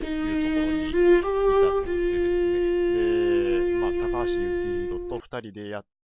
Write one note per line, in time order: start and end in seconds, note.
0.02 0.93 D#4
0.93 1.22 F4
1.22 1.84 G4
1.86 5.20 F4